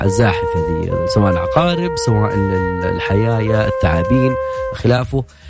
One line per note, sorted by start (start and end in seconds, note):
0.03 0.89 A#4
0.89 1.72 C5
1.72 3.46 A#4
3.46 4.76 C5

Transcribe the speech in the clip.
الزاحفة ذي سواء العقارب سواء الحيايا الثعابين خلافه